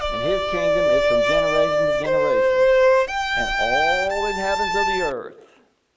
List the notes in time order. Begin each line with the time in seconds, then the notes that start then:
0.00 D5
2.05 C5
3.07 G5
4.09 A5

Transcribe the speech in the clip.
and his kingdom is from generation to generation. And all the inhabitants of the earth,